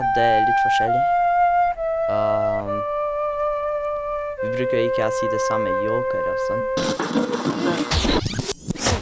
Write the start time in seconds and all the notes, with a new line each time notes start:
0.00 G5
0.87 F5
1.75 E5
2.64 D5
4.37 C5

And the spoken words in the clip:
det er litt forskjellig. Um, vi bruker ikke å si det samme joker og sånn.